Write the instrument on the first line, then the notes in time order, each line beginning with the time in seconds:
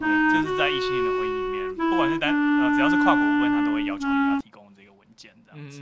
clarinet
0.01 D#4
0.43 F#4
1.76 E4
2.23 D4
3.98 C#4